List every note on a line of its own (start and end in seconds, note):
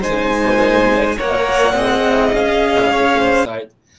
0.00 1.18 G#3
0.00 1.17 D#4
0.00 1.15 C5
0.00 1.18 G#5
1.17 1.73 A#3
1.17 1.75 A#4
1.17 1.75 C#5
1.17 2.34 F#5
1.73 2.31 C4
1.73 3.45 G#4
1.73 2.91 D#5
2.32 3.45 C#4
2.32 3.45 F5
2.91 3.19 C#5
3.19 3.45 C5